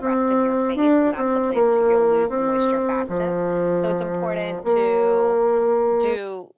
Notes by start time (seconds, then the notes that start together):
0.00 C4
0.75 D4
1.16 C4
1.53 A#3
2.29 C4
3.08 F3
4.64 A#3